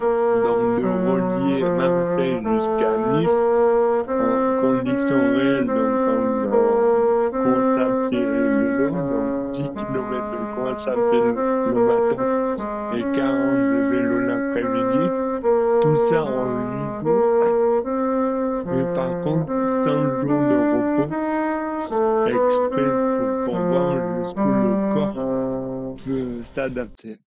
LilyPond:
\new Staff \with { instrumentName = "bassoon" } { \time 4/4 \tempo 4 = 74 ais4 fis4 f4 a4 | ais4 c'4 cis'4 c'4 | ais4 c'4 cis'4 cis4 | gis4. ais8 c'8 ais8 c'8 gis8 |
cis'2 c'4 ais4 | gis4 ais4 c'4 f4 | c'4 d'4 dis'4 a8 b8 | c'4 f4 g4 c4 | }